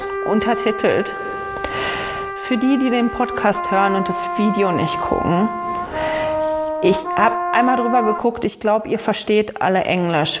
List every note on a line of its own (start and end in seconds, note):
0.00 3.50 G4
3.53 5.88 F4
5.91 7.04 D#4
7.04 8.21 F4